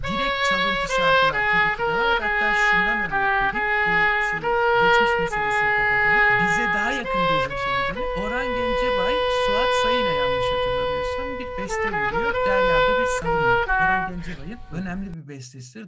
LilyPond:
\new Staff \with { instrumentName = "oboe" } { \time 4/4 \tempo 4 = 136 cis''2 c''4 gis'4 | ais'4 gis'2 g'4 | gis'2 ais'2 | gis'1 |
c''4 cis''4 b'2~ | b'1~ | b'2~ b'8 a'8 gis'8 ais'8 | b'2 ais'4 fis'4 | }